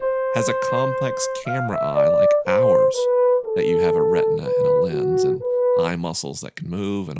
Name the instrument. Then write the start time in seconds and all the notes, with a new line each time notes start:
horn
0.00 C5
1.45 F5
1.71 E5
1.95 D5
2.45 C5
2.94 B4
3.44 A4
4.43 B4
4.89 F#4
5.40 B4